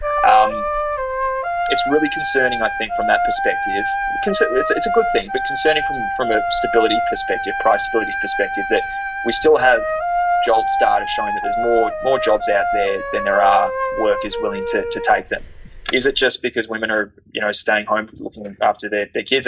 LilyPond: \new Staff \with { instrumentName = "flute" } { \time 4/4 \tempo 4 = 126 d''8 c''8 d''4 c''4 f''4 | g''2 f''4 g''4~ | g''4 dis''4 f''4 g''4~ | g''4 f''2 g''4~ |
g''1 | dis''4 f''4 g''4 gis''4 | f''4 dis''4 f''4 cis''4 | c''2 ais'2 | }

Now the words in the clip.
Um, it's really concerning, I think, from that perspective. It's, it's a good thing, but concerning from, from a stability perspective, price stability perspective, that we still have JOLTS data showing that there's more more jobs out there than there are workers willing to, to take them. Is it just because women are, you know, staying home looking after their, their kids?